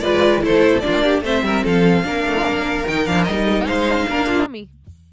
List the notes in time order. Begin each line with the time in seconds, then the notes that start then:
0.00 G#3 F4 B4 D5
0.40 A3 E4 A4 C5
0.80 A#3 D4 F4 D5
1.03 G4
1.22 A3 C4 C5 E5
1.42 G3 A#4
1.63 F3 A4 F5
2.03 A#3 D4 A#4
2.26 A3
2.43 A#3
2.87 D#3 D#4 G5
3.06 F3 D4 F5
3.23 G3 D#5
3.30 D#4
3.65 G#3 C5 F5
4.09 A#3 D4 A#4
4.26 F4